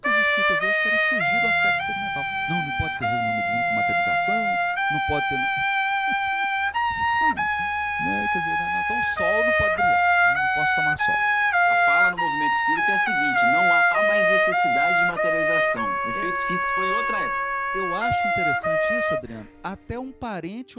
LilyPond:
\new Staff \with { instrumentName = "trumpet" } { \time 4/4 \tempo 4 = 100 d''4 dis''4 f''4 g''4~ | g''4 f''2. | g''2.~ g''16 ais''8.~ | ais''16 gis''2. dis''8.~ |
dis''16 f''4 fis''4 gis''4 f''8.~ | f''16 ais''4 gis''8 fis''8 f''4 dis''8.~ | dis''16 f''4 dis''4 cis''4.~ cis''16~ | cis''2 f''4 dis''4 | }